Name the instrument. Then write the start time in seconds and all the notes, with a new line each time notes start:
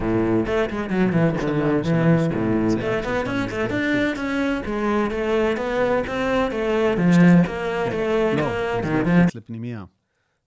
cello
0.00 A2
0.46 A3
0.70 G#3
0.89 F#3
1.12 E3
1.41 D3
1.84 E3
2.33 A2
2.81 A3
3.04 B3
3.26 C#4
3.50 A3
3.70 D4
4.16 C#4
4.65 G#3
5.10 A3
5.57 B3
6.06 C4
6.51 A3
6.97 F3
7.46 A#3
7.91 A3
8.40 A#3
8.83 D#3
9.05 F3